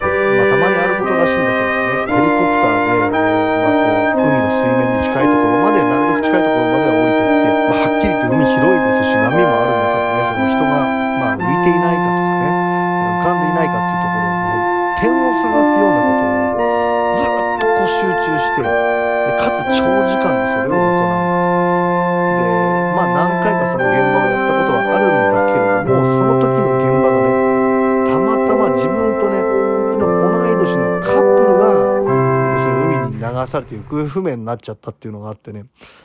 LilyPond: <<
  \new Staff \with { instrumentName = "trumpet" } { \time 4/4 \tempo 4 = 58 d''4 dis''4 f''4 g''4 | gis''2 g''2 | gis''4 g''2 a''4~ | a''1 |
ais''4 a''4 g''2 | a''2. g''4~ | g''8 f''8 e''2.~ | e''4 d''2 c''4 | }
  \new Staff \with { instrumentName = "horn" } { \time 4/4 b'4 c''4 ais'2 | c''4 ais'2. | c''4 d''4 c''2~ | c''2. d''4~ |
d''4 f''4 d''4 c''4~ | c''1 | b'4 g'2. | a'2 g'2 | }
  \new Staff \with { instrumentName = "trombone" } { \time 4/4 g'2 f'4 dis'4~ | dis'4 f'4 dis'2~ | dis'4 f'4 e'4 f'4~ | f'1~ |
f'2. e'4 | f'2~ f'8 e'8 d'8 c'8 | d'4 c'2.~ | c'2 b4 e'4 | }
  \new Staff \with { instrumentName = "tuba" } { \time 4/4 g4 c'4 d'4 dis'8 d'8 | c'4 d'4 dis'4 d'4 | c'4 ais4 c'4 f4~ | f2 f'8 e'8 d'8 c'8 |
ais4 a4 ais4 c'4 | f2. g4~ | g4 c4 c'4. b8 | a8 g8 f4 g4 c4 | }
>>